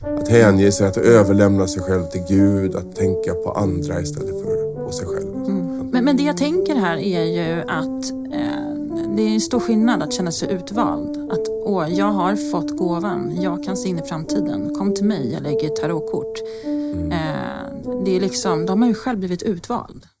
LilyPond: \new Staff \with { instrumentName = "tuba" } { \time 4/4 \tempo 4 = 101 d'4 cis'4 d'4 cis'4 | d'8 fis8 a4 d4 g8 a8 | b8 g8 c'4 f4 g4 | a8 b8 c'4 d'4 e'4 |
f'8 d'8 b8 cis'8 d'4 a4 | d'4. e'8 f'8 d'8 b8 cis'8 | d'4 g4 a2 | d'4 cis'4 b4 a4 | }